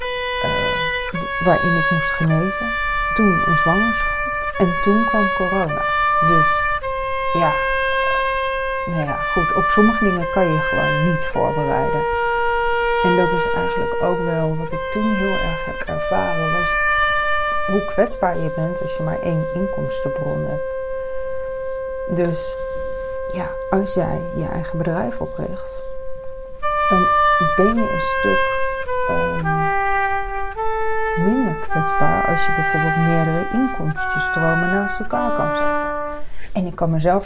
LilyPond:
\new Staff \with { instrumentName = "oboe" } { \time 4/4 \tempo 4 = 53 b'4 cis''4 d''2 | cis''4 d''4 c''2 | d''4 c''4 ais'2~ | ais'4 c''4 d''2 |
c''1~ | c''2.~ c''8 d''8~ | d''8 c''4 b'8 g'4 a'4 | g'2 fis'4 d'4 | }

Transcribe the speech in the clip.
uh, waarin ik moest genezen. Toen een zwangerschap en toen kwam corona. Dus ja, nou ja, goed, op sommige dingen kan je gewoon niet voorbereiden. En dat is eigenlijk ook wel wat ik toen heel erg heb ervaren, was hoe kwetsbaar je bent als je maar één inkomstenbron hebt. Dus ja, als jij je eigen bedrijf opricht, dan ben je een stuk um, minder kwetsbaar als je bijvoorbeeld meerdere inkomstenstromen naast elkaar kan zetten. En ik kan mezelf